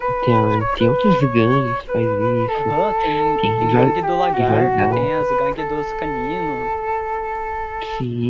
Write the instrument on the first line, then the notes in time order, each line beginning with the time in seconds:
flute
0.00 B4
0.60 C#5
0.78 B4
1.20 C#5
1.87 B4
2.47 A4
4.02 G4
4.33 F#4
4.91 B4
5.56 A4